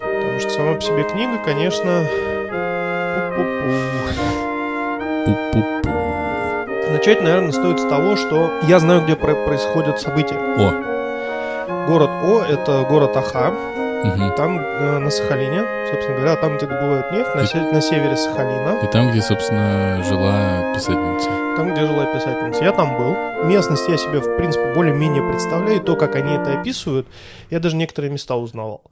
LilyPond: <<
  \new Staff \with { instrumentName = "trumpet" } { \time 4/4 \tempo 4 = 72 dis''4 c''4 dis''4 f''4 | dis''4 f''4 g''4 f''4 | dis''4 f''4 g''4 gis''4 | f''4 fis''4 gis''2 |
fis''4 f''4 dis''2 | f''4 g''4 gis''4 g''4 | gis''4 f''4 g''4 f''4~ | f''8 dis''8 d''4 c''4 ais'4 | }
  \new Staff \with { instrumentName = "horn" } { \time 4/4 ais'4 gis'4 ais'4 c''4~ | c''4 ais'2~ ais'8 gis'8 | g'4 gis'4 ais'4 c''4 | gis'4 cis''2 c''4 |
ais'4 gis'8 ais'8 c''2 | cis''8 c''8 ais'4 c''4 cis''4 | c''4 ais'2. | f'2~ f'8 dis'8 d'4 | }
  \new Staff \with { instrumentName = "trombone" } { \time 4/4 dis'2. gis'4 | g'4 f'4 dis'4 d'4 | ais4 c'4 cis'4 dis'4 | cis'4. dis'8 f'4 dis'4 |
cis'8 dis'8 f'8 g'8 gis'2~ | gis'4 dis'2 ais'4 | dis'4 f'4 dis'4 d'4 | c'4 ais4 a4 ais8 d'8 | }
  \new Staff \with { instrumentName = "tuba" } { \time 4/4 g4 gis4. g8 f4 | c'4 d'4 dis'4 ais4 | cis'4 c'4 ais4 gis4 | cis'8 c'8 ais4 f4 fis8 gis8 |
ais8 c'8 cis'4 gis2 | cis'4 dis'4 gis4 ais4 | c'4 d'4 dis'4 ais4 | a4 ais4 f4 g8 f8 | }
>>